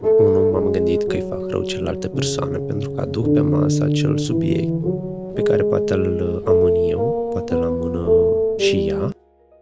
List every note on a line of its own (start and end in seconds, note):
0.02 0.54 A3
0.54 1.07 G#3
1.07 2.13 F#3
2.13 3.20 C#3
3.22 4.29 D3
4.29 4.82 E3
4.84 5.34 F#3
5.34 6.41 G#3
6.46 6.96 A3
6.96 7.49 A#3
7.49 8.03 B3
8.05 8.58 A3
8.58 9.11 G3